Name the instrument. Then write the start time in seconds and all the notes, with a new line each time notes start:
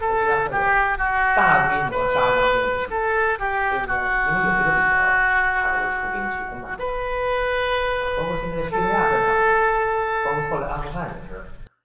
oboe
0.00 A4
0.51 G4
0.97 F#4
1.91 B4
2.90 A4
3.39 G4
3.87 F#4
6.78 B4
8.71 A4